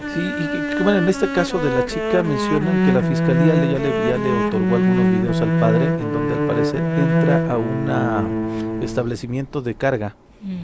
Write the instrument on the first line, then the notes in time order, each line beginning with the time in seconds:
cello
0.00 D4
1.12 C#4
1.49 B3
1.90 A3
2.24 G#3
2.61 F#3
3.00 E3
3.77 A3
4.15 G#3
4.51 F#3
5.25 E3
5.99 D3
6.74 E3
7.52 A2